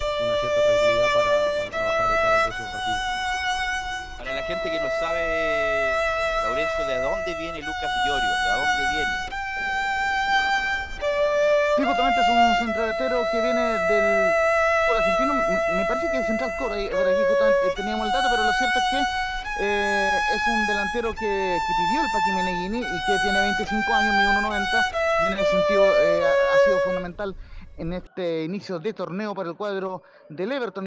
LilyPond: \new Staff \with { instrumentName = "violin" } { \time 4/4 \tempo 4 = 71 d''2 e''4 fis''4~ | fis''4 e''2.~ | e''4 fis''2 g''4~ | g''4 d''4 f''4 e''4~ |
e''1 | cis''4 fis''2 gis''4~ | gis''4 a''2 fis''4 | g''4 fis''8 e''8 d''4 cis''4 | }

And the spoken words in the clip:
una cierta tranquilidad para, trabajar de cara al próximo partido. Para la gente que no sabe, Laurencio, ¿de dónde viene Lucas Llorio? ¿De dónde viene? Sí, justamente es un centrodelantero que viene del, el argentino, me parece que es Central Core, por aquí justamente teníamos el dato, pero lo cierto es que eh, es un delantero que, pidió el Paqui Meneghini y que tiene 25 años, mi 1.90, y en ese sentido eh, ha, sido fundamental en este inicio de torneo para el cuadro del Everton.